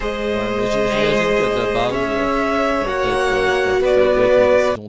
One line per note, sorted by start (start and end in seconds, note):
0.00 1.90 G#3
0.00 2.85 G#4
0.00 1.88 C5
0.00 1.92 D#5
1.89 2.85 C#4
1.89 3.80 C#5
1.89 2.87 E5
2.85 3.81 A#3
2.85 4.75 F#4
2.85 3.82 F#5
3.81 4.76 B3
3.81 4.76 B4
3.81 4.76 D5